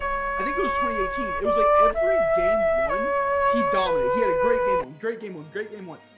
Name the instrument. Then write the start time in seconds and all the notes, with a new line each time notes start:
flute
0.00 C#5
1.44 D5
1.94 E5
2.88 C#5
3.85 B4